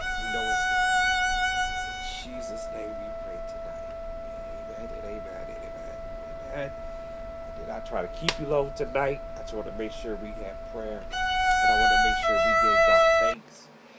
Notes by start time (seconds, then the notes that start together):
0.00 F#5
2.22 E5
11.12 F#5
12.22 E5